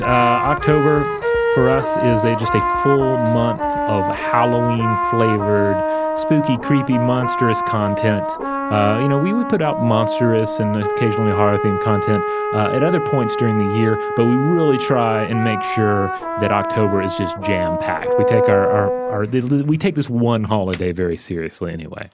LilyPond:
\new Staff \with { instrumentName = "trombone" } { \time 4/4 \tempo 4 = 100 f'4 gis'4 ais'4 dis'4 | f'4 dis'4 d'4 dis'4 | f'4 dis'2 cis'8 dis'8 | f'4 dis'4 cis'2 |
dis'2 gis'2~ | gis'1~ | gis'4. fis'4. e'4~ | e'4 dis'4 b2 | }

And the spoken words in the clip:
Uh, October for us is a, just a full month of Halloween flavored, spooky, creepy, monstrous content. Uh, you know, we would put out monstrous and occasionally horror themed content uh, at other points during the year, but we really try and make sure that October is just jam packed. We take our, our, our, we take this one holiday very seriously anyway.